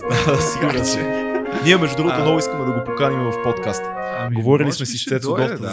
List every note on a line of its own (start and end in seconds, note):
0.00 0.74 A#3
0.00 0.74 F4
0.00 0.72 A#4
0.00 0.71 C#5
0.71 1.44 C4
0.71 1.44 D#4
0.71 1.80 G#4
0.71 1.43 D#5
1.44 2.14 C#4
1.44 2.15 C#4
1.44 2.86 F5
1.80 2.15 A#4
2.14 2.85 A3
2.14 2.85 C4
2.14 2.86 C5
2.85 3.54 A#3
2.85 3.56 F4
2.85 3.93 A#4
2.85 3.93 C#5
3.54 4.26 F#3
3.61 4.29 F#4
3.93 4.29 C5
3.93 4.29 D#5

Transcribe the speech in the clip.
да, сигурен съм. Ние, между другото, А. много искаме да го поканим в подкаст. Ами, Говорили сме си с Цецо доста да.